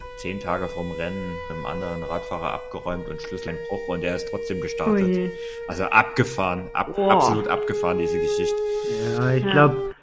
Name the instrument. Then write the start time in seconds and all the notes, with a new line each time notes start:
viola
0.00 B4
2.93 A#4
7.02 G#4
9.44 G4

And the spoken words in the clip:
zehn Tage vom Rennen einem anderen Radfahrer abgeräumt und Schlüsselbruch und der ist trotzdem gestartet. Ui. Also abgefahren, ab, oh. absolut abgefahren, diese Geschichte. Ja, ich glaube,